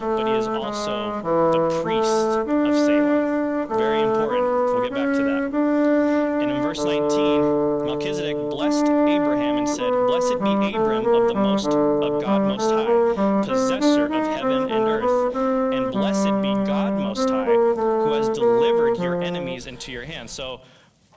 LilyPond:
\new Staff \with { instrumentName = "bassoon" } { \time 4/4 \tempo 4 = 98 a4 gis4 e4 a4 | d'2 a4 b4 | cis'4 d'2 d4~ | d2 d'2 |
b4 g8 a8 ais8 g8 d4 | g8 a8 ais8 g8 c'8 d'8 dis'8 c'8 | a8 b8 c'4 g2 | c'8 ais8 a4 ais4 f4 | }